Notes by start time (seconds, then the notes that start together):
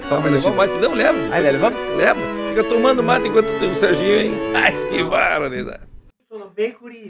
0.00 A#3 C#4 C#5 F#5
0.21 E5
0.43 B3 F#4 B4 D5
0.88 C#4 E4 E5
1.08 A4
1.27 D4 F#5
1.50 C#4 E4
1.71 B3 F#4 B4 D5
1.91 A3
2.14 G#3 E4 E5
2.36 D5
2.54 A3 A4 C#5
2.96 E3 G#4 B4
3.21 D3
3.39 C#3 A3 A4 E5
3.80 B2 D4 D5
4.05 G#4
4.25 C#3 E4 A4 C#5
4.44 A2
4.65 D3 B4
4.71 F#4
4.89 B2 D4 G#4
4.98 F#4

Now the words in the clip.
Só ah, um levar o mate. Não, leva. Depois ah, leva? Leva. Fica tomando mate enquanto tem o Serginho, hein? Ai, que barbaridade. Tudo bem, Curi?